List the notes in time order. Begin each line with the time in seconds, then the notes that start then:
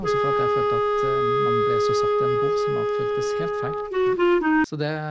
0.02 G#4
3.91 F#4
4.16 F4
4.40 D#4